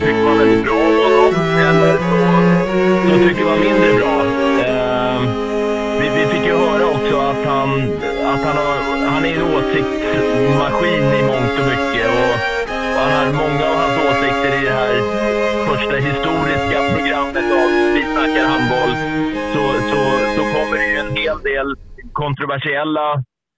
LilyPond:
<<
  \new Staff \with { instrumentName = "violin" } { \time 4/4 \tempo 4 = 90 a'4 cis''4 e''4 cis''4~ | cis''4 c''4 cis''4 dis''4~ | dis''1 | f''2 dis''2~ |
dis''4 f''4 g''4 gis''4 | f''2 dis''2 | f''2 gis''4 g''4~ | g''4 gis''2. | }
  \new Staff \with { instrumentName = "violin" } { \time 4/4 e'4 a'4 b'2 | ais'4 gis'4. g'8 gis'4~ | gis'1~ | gis'2 g'4 gis'4 |
c''4 cis''2 dis''4 | cis''2 c''2 | cis''2 ais'2~ | ais'4 c''2. | }
  \new Staff \with { instrumentName = "viola" } { \time 4/4 cis'4 e'8 fis'8 g'4 gis'4 | fis'8 f'8 dis'4 cis'4 c'4~ | c'1 | cis'2 dis'2 |
gis'2 ais'4 gis'4~ | gis'1~ | gis'2 f'4 dis'4~ | dis'1 | }
  \new Staff \with { instrumentName = "cello" } { \time 4/4 a,4 a4 e4 f4 | fis4 gis4 ais4 gis4~ | gis1 | cis'2. c'4 |
gis4 cis'4 c'8 ais8 c'4 | cis'2 gis2 | cis'2 d'4 dis'4 | dis4 gis2. | }
>>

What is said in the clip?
tycker man väldigt bra om honom eller så, så tycker man mindre bra. Eh, vi, vi, fick ju höra också att han, att han, har, han är en åsiktsmaskin i mångt och mycket. Och han har många av hans åsikter i det här första historiska programmet av Vi snackar handboll så, så, så kommer det ju en hel del kontroversiella